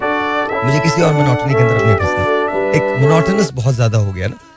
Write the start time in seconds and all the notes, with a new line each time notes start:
0.00 D4 F#4 A4 D5
0.48 C#4 E4 E5
0.98 D4 F#5
1.49 A3 C#4 E5
1.75 G4
1.99 B3 D4 F#4 D5
2.24 A3
2.47 G3 B4 E5
2.99 A3 C#4 A4
3.24 G4